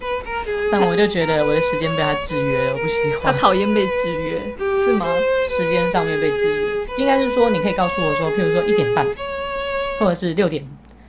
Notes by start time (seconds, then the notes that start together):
0.01 B4
0.25 A#4
0.46 G#4
1.19 A#4
1.37 B4
1.82 C#5
2.28 B4
2.74 A#4
3.19 B4
4.59 G4
5.03 C5
5.48 B4
5.94 G#4
6.87 B4
7.80 C#5
8.24 G#4
9.16 C#5